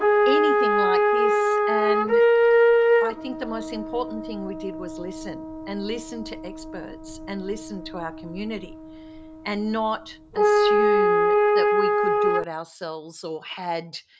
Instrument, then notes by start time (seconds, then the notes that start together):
trombone
0.00 G#4
2.08 A#4
3.09 D#4
10.35 G#4